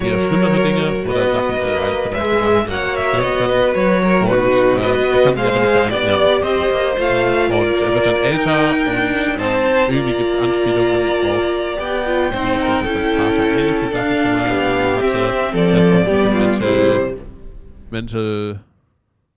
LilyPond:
<<
  \new Staff \with { instrumentName = "violin" } { \time 4/4 \tempo 4 = 112 cis''2 dis''2 | e''4 fis''8 e''8 dis''4 cis''4 | b'4 dis''4 f''4 d''4 | dis''4 f''4 d''4. g''8~ |
g''4. a''4 ais''4.~ | ais''2 g''2~ | g''2 f''2 | e''4 d''2 c''4 | }
  \new Staff \with { instrumentName = "violin" } { \time 4/4 ais'2 b'2~ | b'4 cis''4. b'4 ais'8 | fis'4 b'4 c''4 d''4 | c''2 ais'2~ |
ais'4. c''4 d''4.~ | d''2. c''8 ais'8 | a'2. g'4~ | g'4 a'4 g'8 f'8 e'4 | }
  \new Staff \with { instrumentName = "viola" } { \time 4/4 fis'1 | gis'4 fis'2. | dis'4 fis'4 gis'4 g'4~ | g'4 f'2~ f'8 dis'8~ |
dis'2~ dis'8 f'4.~ | f'2 g'8 f'8 dis'4 | e'2 d'2 | c'2 b4 g4 | }
  \new Staff \with { instrumentName = "cello" } { \time 4/4 fis2 b4 ais4 | gis4 ais4 b4 fis4 | b,4 b4 gis4 b4 | c'8 ais8 a4 ais4. dis'8~ |
dis'8 d'4 c'4 ais4.~ | ais2 b4 c'4 | cis'2 d'4 b4 | c'4 f4 g4 c4 | }
>>